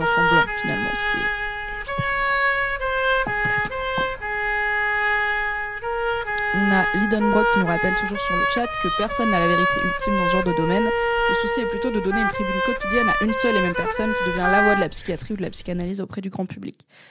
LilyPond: \new Staff \with { instrumentName = "oboe" } { \time 4/4 \tempo 4 = 129 ais'4 gis'2. | cis''2 c''4 gis'4 | c''4 gis'2.~ | gis'8 ais'4 gis'2 ais'8~ |
ais'8 gis'4 cis''4 dis''4 cis''8~ | cis''4. c''4 ais'4.~ | ais'2 g'8 c''4 d''8~ | d''8 c''4 b'16 a'16 b'4 g'4 | }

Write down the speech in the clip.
enfants blancs, finalement, ce qui est évidemment complètement on a Lidenbrock qui nous rappelle toujours sur le chat que personne n'a la vérité ultime dans ce genre de domaine. Le souci est plutôt de donner une tribune quotidienne à une seule et même personne qui devient la voix de la psychiatrie ou de la psychanalyse auprès du grand public.